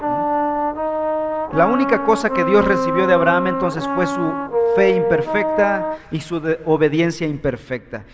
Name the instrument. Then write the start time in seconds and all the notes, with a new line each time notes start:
trombone
0.00 D4
0.74 D#4
1.51 C#4
2.26 C4
3.77 C#4
4.50 A#3
5.24 D#4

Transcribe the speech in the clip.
¿no? La única cosa que Dios recibió de Abraham entonces fue su fe imperfecta y su obediencia imperfecta.